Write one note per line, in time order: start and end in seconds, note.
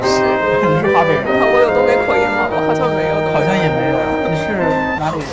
0.00 0.40 C4
0.00 0.62 D#4
0.00 0.40 G4
0.00 0.82 C5
0.40 0.81 G#3
0.40 0.82 C5
0.62 0.83 F4
0.81 1.23 G3
0.81 1.25 G4
0.81 1.24 B4
0.81 1.24 D5
1.24 1.46 C4
1.24 2.08 D#4
1.24 1.65 G4
1.24 1.66 D#5
1.47 1.66 A#3
1.66 2.08 G#3
1.66 2.06 C5
1.66 2.50 F5
2.06 2.49 D4
2.06 4.56 A#4
2.13 2.51 A#3
2.50 3.75 D#3
2.50 4.98 D#4
2.50 4.59 G5
3.75 4.17 D#4
4.17 4.58 C#4
4.56 4.98 C4
4.56 4.98 C5
4.56 4.98 A5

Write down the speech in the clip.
我是 你是华北人？看我有东北口音吗？我好像没有东北。好像也没有。你是哪里人？